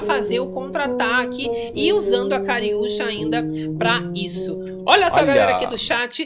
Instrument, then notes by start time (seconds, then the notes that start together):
tuba
0.00 G#3
0.26 F#3
0.84 B3
1.44 A#3
1.75 G#3
2.03 G3
2.57 G#3
3.17 D#3
3.79 F3
4.33 F#3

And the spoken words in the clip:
fazer o contra-ataque e usando a Cariúcha ainda para isso. Olha essa Olha, galera aqui do chat.